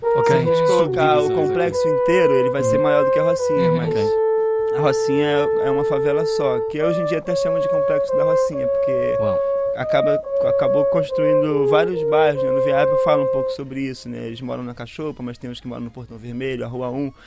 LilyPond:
\new Staff \with { instrumentName = "horn" } { \time 4/4 \tempo 4 = 141 ais'4 b'4 fis'2 | b'2 c''2 | b'4 a'2.~ | a'1 |
d''4 cis''2 c''4 | cis''2. dis''4 | cis''2 c''4 gis'4 | ais'4 c''2. | }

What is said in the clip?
Ok. Se a gente colocar o complexo inteiro, ele vai ser Uhum. maior do que a Rocinha, Uhum. mas a Rocinha é, é uma favela só, que hoje em dia até chamam de complexo da Rocinha, porque. Uau. Acaba, acabou construindo vários bairros, né? No Viário fala um pouco sobre isso, né? Eles moram na Cachopa, mas tem uns que moram no Portão Vermelho, a Rua 1.